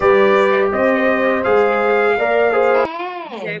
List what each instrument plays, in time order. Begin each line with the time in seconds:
0.00 tuba G3, trombone G4, horn B4, trumpet D5
0.71 tuba C4, horn C5, trumpet D#5
1.43 tuba G#3, trombone G#4, trumpet F5
2.17 tuba A#3, trombone A#4, horn D5
2.52 trombone G#4, horn C5